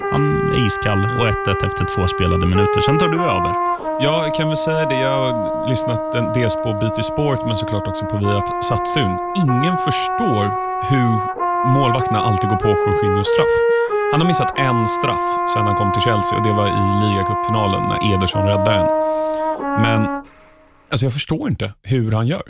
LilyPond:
\new Staff \with { instrumentName = "trombone" } { \time 4/4 \tempo 4 = 95 g'1 | gis'4 f'4 dis'2~ | dis'1~ | dis'4 f'2 fis'4~ |
fis'2 f'4 fis'4 | gis'4 ais'4 gis'8 fis'8 f'4~ | f'1~ | f'4 dis'2 cis'4 | }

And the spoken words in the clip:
Han är iskall och 1-1 efter två spelade minuter. Sen tar du över. Jag kan väl säga det, jag har lyssnat dels på BT Sport, men såklart också på Viasat-studion. Ingen förstår hur målvakterna alltid går på Jorginhos straff. Han har missat en straff sedan han kom till Chelsea och det var i ligacupfinalen när Ederson räddade en. Men Alltså jag förstår inte hur han gör.